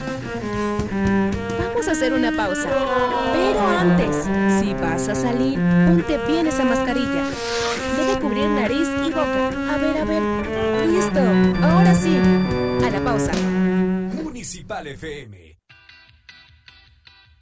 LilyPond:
\new Staff \with { instrumentName = "cello" } { \time 4/4 \tempo 4 = 135 c'8 ais8 gis4 g4 ais4 | dis'4. d'8 c'8 b8 c'4 | gis8 f8 d8 g4 c4.~ | c8 f4 ais4 c'4 cis'8~ |
cis'8 ais4 c'4 gis4 cis'8~ | cis'8 c'4 cis'4 gis4 a8~ | a8 gis8 fis4 f4 fis4 | b,4 cis4 fis2 | }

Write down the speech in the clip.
Vamos a hacer una pausa. Pero antes, si vas a salir, ponte bien esa mascarilla. Debe cubrir nariz y boca. A ver, a ver. Listo. Ahora sí. A la pausa. Municipal FM